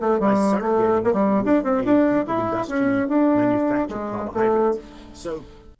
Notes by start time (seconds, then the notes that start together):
0.00 A3
0.19 G3
0.60 A3
1.03 A#3
1.13 G3
1.45 D4
1.63 C4
1.84 D4
2.26 E4
2.68 C#4
3.08 D4
3.88 G#3
4.34 A3